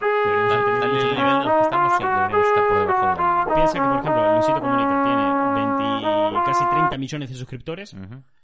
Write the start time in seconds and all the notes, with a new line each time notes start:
0.01 G#4
1.16 C#4
1.45 D#4
1.72 F4
2.02 F#4
2.32 G#4
2.87 F#4
3.17 F4
3.49 D#4
3.74 C#4
4.06 D#4
4.61 C#4
6.02 D#4
6.34 F4